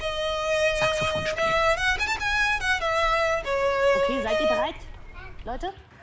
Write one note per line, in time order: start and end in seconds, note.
0.00 1.35 D#5
1.36 1.77 E5
1.77 1.98 F#5
1.99 2.06 G#5
2.06 2.17 A5
2.19 2.60 G#5
2.60 2.80 F#5
2.80 3.43 E5
3.44 4.27 C#5
4.27 4.68 D#5